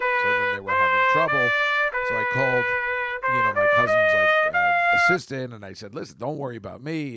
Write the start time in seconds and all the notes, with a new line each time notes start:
0.00 B4
0.67 C5
1.27 D5
1.92 B4
3.22 C5
3.55 D5
3.87 D#5
4.53 F5